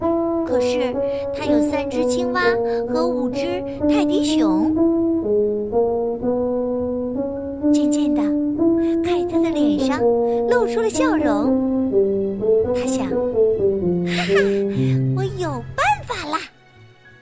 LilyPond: \new Staff \with { instrumentName = "tuba" } { \time 4/4 \tempo 4 = 126 e'4 b4 cis'4 d'8 cis'8 | b4 ais4 b4 cis'4 | d'4 dis'4 e'4 gis4 | ais4 b2 cis'4 |
d'2 e'4 f'8 e'8 | d'8 c'8 ais2 dis'8 d'8 | c'4 g4 a8 b8 c'8 b8 | a8 g8 f4 g4 c4 | }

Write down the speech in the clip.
可是他有三只青蛙和五只泰迪熊。渐渐的，凯特的脸上露出了笑容。他想：“哈哈，我有办法啦！”